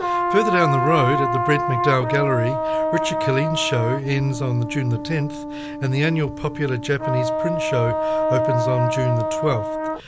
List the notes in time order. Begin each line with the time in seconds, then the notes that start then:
0.00 F4
2.02 D#4
4.01 D4
6.99 D#4